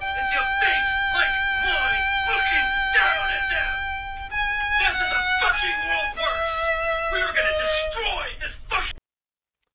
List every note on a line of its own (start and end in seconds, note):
0.00 4.29 G5
4.31 4.91 G#5
4.91 5.52 F#5
5.52 6.13 G#5
6.16 7.34 E5
7.34 7.95 D#5